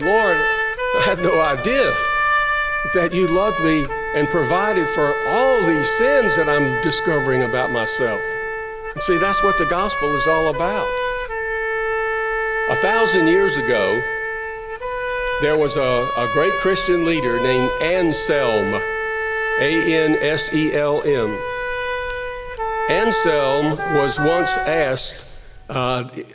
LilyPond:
\new Staff \with { instrumentName = "oboe" } { \time 4/4 \tempo 4 = 77 a'4 b'8 cis''8 d''2 | cis''4 a'2.~ | a'2.~ a'8 d''8~ | d''8 cis''4 b'4 a'4.~ |
a'2. b'4 | cis''2 b'4 a'4~ | a'2. b'4~ | b'4 a'4. g'8 fis'4 | }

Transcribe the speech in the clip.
Lord, I had no idea that you loved me and provided for all these sins that I'm discovering about myself. And see, that's what the gospel is all about. A thousand years ago, there was a, a great Christian leader named Anselm, A N S E L M. Anselm was once asked, uh,